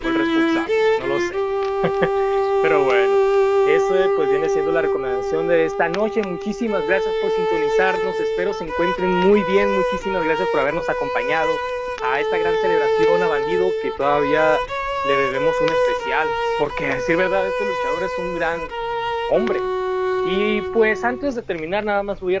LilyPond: \new Staff \with { instrumentName = "violin" } { \time 4/4 \tempo 4 = 90 e'4 a'8 f'8 g'2~ | g'1~ | g'2 a'2~ | a'4 b'8 ais'8 b'4 ais'4 |
b'2 a'2~ | a'4 b'4 cis''4 b'4 | ais'4 b'2. | ais'4 fis'2. | }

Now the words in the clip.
fue el responsable. No lo sé. Pero bueno, eso pues viene siendo la recomendación de esta noche. Muchísimas gracias por sintonizarnos. Espero se encuentren muy bien. Muchísimas gracias por habernos acompañado a esta gran celebración a Bandido que todavía le debemos un especial. Porque a decir verdad, este luchador es un gran hombre. Y pues antes de terminar, nada más voy a